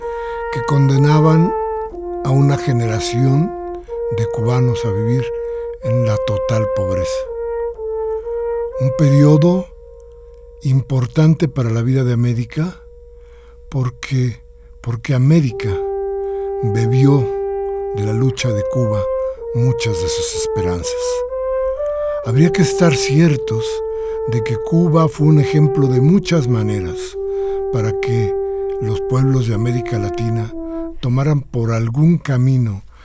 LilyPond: \new Staff \with { instrumentName = "horn" } { \time 4/4 \tempo 4 = 62 ais'4 a'4 f'2 | ais'2 c''4. ais'8 | a'8 ais'8 c''4 ais'2~ | ais'1 |
g'2. c''4 | ais'4 a'8 b'8 c''8 d''8 g'4 | a'2 g'4 fis'4 | g'2~ g'8 f'4 e'8 | }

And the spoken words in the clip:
que condenaban a una generación de cubanos a vivir en la total pobreza. Un periodo importante para la vida de América porque, porque América bebió de la lucha de Cuba muchas de sus esperanzas. Habría que estar ciertos de que Cuba fue un ejemplo de muchas maneras para que los pueblos de América Latina tomaran por algún camino